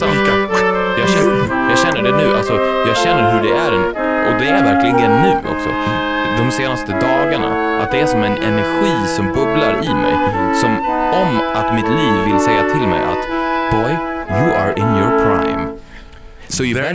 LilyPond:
<<
  \new Staff \with { instrumentName = "flute" } { \time 4/4 \tempo 4 = 122 d''2. c''4 | d''4 dis''4 f''4 cis''4 | dis''4 f''4 g''4 gis''4~ | gis''2 e''4 fis''4~ |
fis''4 gis''2 e''4 | gis''4 a''2 gis''4 | a''2. gis''4~ | gis''4 e''4 a'2 | }
  \new Staff \with { instrumentName = "oboe" } { \time 4/4 b'4 a'8 c''4 b'8 g'4 | b'4 c''2 ais'4 | gis'2 ais'4 c''4~ | c''2 gis'4 cis''4 |
b'2. cis''4 | b'4 a'4 b'2 | cis''4 a'4 b'2~ | b'4 gis'4 e'2 | }
  \new Staff \with { instrumentName = "clarinet" } { \time 4/4 g'4 a'4 g'4 e'4 | g'2 f'2 | dis'4 cis'2 dis'4~ | dis'2 e'2 |
dis'4 e'2. | d'4 e'4 b4 e'4~ | e'4 fis'2 e'4~ | e'4 b4 cis'2 | }
  \new Staff \with { instrumentName = "bassoon" } { \time 4/4 g4 fis4 g4 c4 | g4 c'4 a4 ais4 | c'4 cis'4 ais4 gis4~ | gis2 cis'8 b8 a4 |
b4 e2 a4 | b4 cis'4 dis'4 e'4 | a4 d'4 dis'4 e'4~ | e'4 e4 a2 | }
>>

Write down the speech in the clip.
jag pikar. jag, känner, jag känner det nu, alltså, jag känner hur det är, en, och det är verkligen nu också. De senaste dagarna, att det är som en energi som bubblar i mig. Som om att mitt liv vill säga till mig att boy, you are in your prime. So you better,